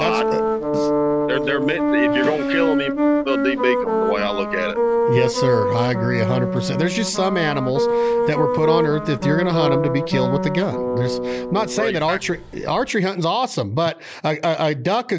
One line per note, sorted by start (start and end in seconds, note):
0.00 0.59 A3
0.59 1.75 D3
1.75 2.34 D4
2.36 2.95 C#4
2.95 3.24 D4
3.24 3.54 C#4
3.56 3.84 B3
3.84 4.14 A3
4.17 4.74 G#3
4.74 5.32 A#3
5.32 5.92 B3
5.92 7.11 F#3
7.12 7.72 G#3
7.73 8.32 A#3
8.32 8.59 B3
8.59 8.88 A#3
8.88 9.18 G#3
9.20 9.49 F#3
9.49 10.09 E3
10.10 10.67 F#3
10.67 11.86 B2